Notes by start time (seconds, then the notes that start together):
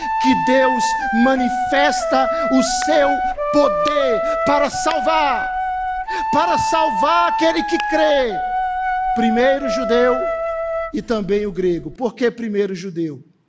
0.00 A5
1.00 G5
1.35 F#5
2.00 E5
2.66 F#5
3.36 D5
4.00 E5
4.70 F#5
6.06 A5
7.55 G#5
8.28 F#5
9.58 E5